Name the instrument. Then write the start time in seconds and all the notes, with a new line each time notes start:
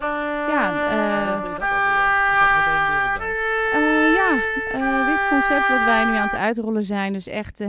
oboe
0.00 D4
1.60 G4
3.19 A4
4.80 G4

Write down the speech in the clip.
Ja, hoe eh, regel je dat dan weer? Je gaat meteen wereldwijd. Eh, ja, eh, dit concept wat wij nu aan het uitrollen zijn, dus echt eh,